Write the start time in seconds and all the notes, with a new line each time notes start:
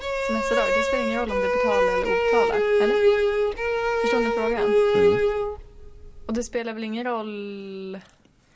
0.00 C#5
1.28 B4
2.03 A#4
2.52 G#4
3.56 A#4
4.55 G#4